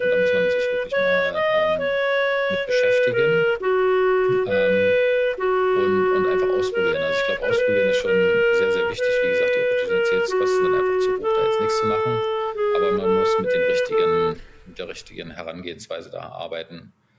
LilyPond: \new Staff \with { instrumentName = "clarinet" } { \time 4/4 \tempo 4 = 134 b'2 cis''4 dis''4 | cis''2 b'4 ais'4 | fis'2 b'2 | fis'2. ais'8 cis''8~ |
cis''8 b'16 ais'16 b'4 ais'2 | b'2 ais'4 fis'4~ | fis'4 a'2. | gis'4 a'4 b'4 a'4 | }